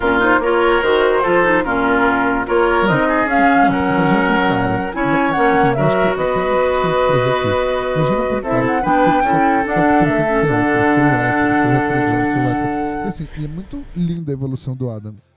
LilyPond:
<<
  \new Staff \with { instrumentName = "flute" } { \time 4/4 \tempo 4 = 146 ais'8 c''8 cis''4 c''2 | ais'2 cis''4 dis''4 | f''4 fis''2. | gis''4 fis''4 e''4 dis''4~ |
dis''1~ | dis''8 e''8 fis''8 g''2 fis''8~ | fis''8 e''4 fis''2~ fis''8~ | fis''1 | }
  \new Staff \with { instrumentName = "oboe" } { \time 4/4 f'4 ais'2 a'4 | f'2 ais'4. gis'8~ | gis'4 ais'2. | cis''2 ais'4 b'4~ |
b'1~ | b'8 a'4 b'4 a'4.~ | a'1~ | a'1 | }
  \new Staff \with { instrumentName = "clarinet" } { \time 4/4 cis'8 dis'8 f'4 fis'4 f'8 dis'8 | cis'2 f'4 dis'4 | cis'1 | e'4 cis'4 fis'2~ |
fis'1~ | fis'8 e'4 d'4 e'4 d'8~ | d'4 cis'8 d'2~ d'8~ | d'1 | }
  \new Staff \with { instrumentName = "bassoon" } { \time 4/4 ais,4 ais4 dis4 f4 | ais,2 ais4 c'4 | cis'4 fis2. | cis'4 ais4 fis4 b4~ |
b1~ | b8 c'4 b4 cis'4 d'8~ | d'8 a4 d2~ d8~ | d1 | }
>>